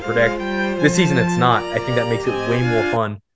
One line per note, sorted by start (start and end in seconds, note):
0.00 0.40 G#3
0.00 1.88 F4
0.00 1.47 C5
0.00 0.38 F5
0.38 0.77 G3
0.38 0.75 G5
0.77 1.51 F3
0.77 0.92 G#5
0.92 1.47 A5
1.47 2.25 A#3
1.47 2.21 D5
1.47 2.25 A#5
1.88 2.60 G4
2.24 2.63 C4
2.24 2.60 D#5
2.24 2.97 G#5
2.60 2.97 D4
2.60 2.97 F4
2.60 2.97 F5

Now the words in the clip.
predict. This season, it's not. I think that makes it way more fun